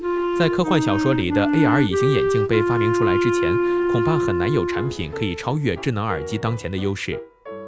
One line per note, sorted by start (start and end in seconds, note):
0.00 0.60 F4
0.60 1.22 D#4
1.27 1.89 D4
1.89 2.49 G4
2.49 4.96 F4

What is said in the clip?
在科幻小说里的 AR 隐形眼镜被发明出来之前，恐怕很难有产品可以超越智能耳机当前的优势。